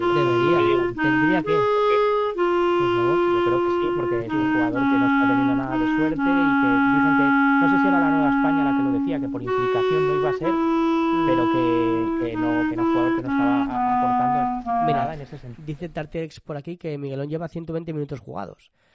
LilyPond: \new Staff \with { instrumentName = "clarinet" } { \time 4/4 \tempo 4 = 127 f'2 dis'4 gis'4~ | gis'4 f'2.~ | f'4 dis'4 cis'2 | dis'4 cis'2.~ |
cis'1 | fis'2 e'2~ | e'2 dis'4 e'4 | cis'4 b2 ais4 | }